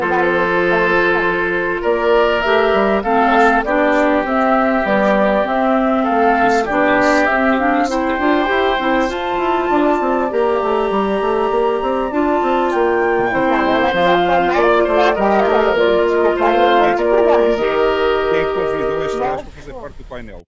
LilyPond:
<<
  \new Staff \with { instrumentName = "flute" } { \time 4/4 \tempo 4 = 99 c''2. d''4 | e''4 f''4 d''4 e''4 | d''4 e''4 f''4 d''4 | e''8 f''8 g''2 a''4~ |
a''4 ais''2. | a''4 g''2 f''4 | d''4 dis''4 d''8 dis''8 f''4 | d''4 dis''2. | }
  \new Staff \with { instrumentName = "oboe" } { \time 4/4 a'2. ais'4~ | ais'4 a'4 g'2~ | g'2 a'4 g'4~ | g'4 c''2. |
d''1~ | d''2 c''2 | d''8 c''8 ais'2 c''4 | ais'1 | }
  \new Staff \with { instrumentName = "clarinet" } { \time 4/4 f'1 | g'4 c'4 d'4 c'4 | g4 c'2 d'4 | c'8 d'8 e'8 f'8 g'8 e'8 f'4~ |
f'4 g'2. | f'2 e'4 f'4~ | f'4 g'4 f'2~ | f'4 g'2. | }
  \new Staff \with { instrumentName = "bassoon" } { \time 4/4 f2. ais4 | a8 g8 a4 b4 c'4 | b4 c'4 a4 b4 | c'4. d'8 e'8 c'8 f'8 e'8 |
d'8 c'8 ais8 a8 g8 a8 ais8 c'8 | d'8 c'8 ais4 c'4 f4 | ais8 a8 g8 a8 ais4 a4 | ais4 dis2. | }
>>